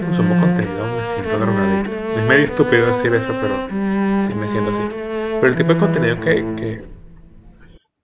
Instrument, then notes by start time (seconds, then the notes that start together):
cello
0.00 F3
0.64 A#3
1.24 A3
1.39 G3
1.86 A3
2.48 B3
3.07 C4
3.69 G3
4.31 G#3
4.90 A3
5.54 E3
6.16 A2